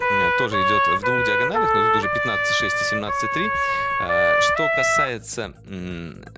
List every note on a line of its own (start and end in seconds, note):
0.00 0.50 B4
0.51 1.01 C#5
1.02 1.53 B4
1.54 2.02 A4
2.02 3.03 D5
3.06 4.08 C#5
4.08 4.55 D5
4.55 5.06 E5